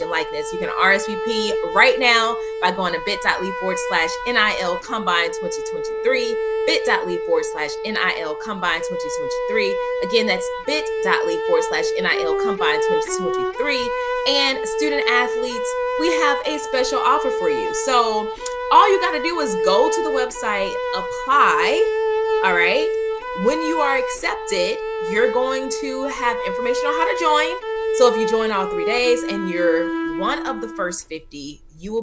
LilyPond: \new Staff \with { instrumentName = "violin" } { \time 4/4 \tempo 4 = 62 a'2. b'4~ | b'4 a'2.~ | a'4 b'2 a'4~ | a'8 g'8 a'8 fis'8 b'4 a'4 |
b'4 a'2 b'4 | a'4 b'4 a'2 | b'4 a'2 b'4~ | b'8 a'4 gis'8 e'2 | }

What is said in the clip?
and likeness. You can RSVP right now by going to bit.ly forward slash NIL Combine 2023 bit.ly forward slash NIL Combine 2023. Again, that's bit.ly forward slash NIL Combine 2023. And student athletes, we have a special offer for you. So all you got to do is go to the website, apply. All right. When you are accepted, you're going to have information on how to join. So if you join all three days and you're one of the first 50, you will